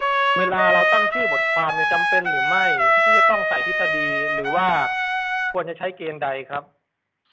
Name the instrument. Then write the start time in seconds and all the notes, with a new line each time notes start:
trumpet
0.00 C#5
0.57 D#5
1.11 E5
1.67 G#5
2.24 F#5
2.78 E5
3.32 D#5
4.43 F#5